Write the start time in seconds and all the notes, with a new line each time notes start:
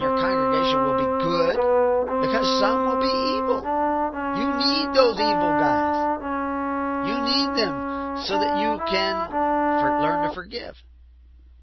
0.00 C4
1.55 B3
2.08 C4
3.63 D4
4.12 C#4
5.17 D4
6.20 C#4
8.31 D4
8.78 E4
9.30 D4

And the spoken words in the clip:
your congregation will be good, because some will be evil. You need those evil guys. You need them so that you can for, learn to forgive.